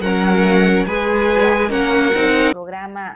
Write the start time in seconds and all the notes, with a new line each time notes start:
0.00 F#3 C#4 A#4 F#5
0.86 G#3 G#4 B4 G#5
1.69 A#3 C#4 A#4 F#5
2.14 C4 D#4